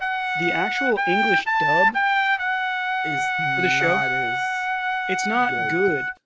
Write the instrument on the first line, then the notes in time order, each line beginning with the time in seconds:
trumpet
0.00 F#5
0.96 G5
1.45 A5
1.93 G5
2.38 F#5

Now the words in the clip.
the actual English dub Is For the show? not as It's not Good. good.